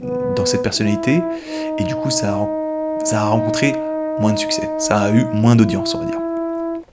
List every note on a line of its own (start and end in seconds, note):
0.00 0.68 B3
0.73 1.40 E4
1.40 5.49 D#4
5.50 6.83 E4